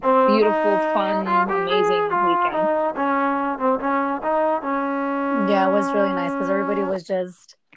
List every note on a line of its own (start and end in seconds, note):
0.02 0.41 C4
0.41 1.25 D#4
1.26 1.47 F4
1.48 1.70 G4
1.70 2.10 G#4
2.10 2.52 F4
2.52 2.94 D#4
2.96 3.58 C#4
3.58 3.79 C4
3.79 4.21 C#4
4.23 4.62 D#4
4.62 6.94 C#4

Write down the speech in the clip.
beautiful fun amazing weekend Yeah, it was really nice because everybody was just